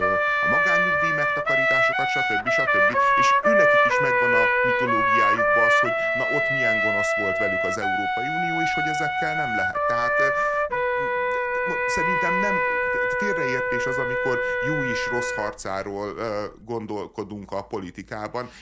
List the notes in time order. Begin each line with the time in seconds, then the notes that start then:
0.00 D5
1.45 E5
1.92 F#5
2.45 E5
2.67 D5
2.93 C#5
3.43 D5
3.89 B4
4.86 C#5
5.37 D5
5.84 E5
7.80 F#5
9.74 D5
10.70 B4